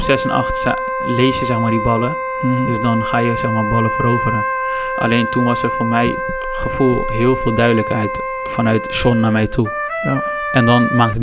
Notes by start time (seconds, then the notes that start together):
0.00 C5
9.64 D5
9.89 E5
10.15 D5